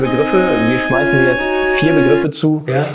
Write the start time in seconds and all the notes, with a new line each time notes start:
0.00 C4 D#4 D#5 G#5
0.90 C#4 F4 C#5
1.37 D#4 F#4
1.82 C#4 F4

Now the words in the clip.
Begriffe. Wir schmeißen dir jetzt vier Begriffe zu Ja.